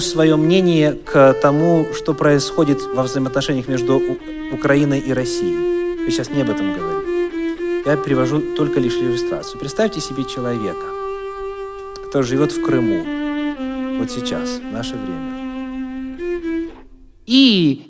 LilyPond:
\new Staff \with { instrumentName = "viola" } { \time 4/4 \tempo 4 = 115 f'2 a'2 | g'2. f'4 | dis'2 f'4. e'8 | d'4 g'8 f'8 e'8 f'8 g'8 e'8 |
f'2 g'2~ | g'2.~ g'8 f'8 | e'4 d'4 c'4 b4 | c'2. f'8 e'8 | }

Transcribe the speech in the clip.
свое мнение к тому, что происходит во взаимоотношениях между Украиной и Россией. Я сейчас не об этом говорю. Я привожу только лишь иллюстрацию. Представьте себе человека, который живет в Крыму, вот сейчас, в наше время, и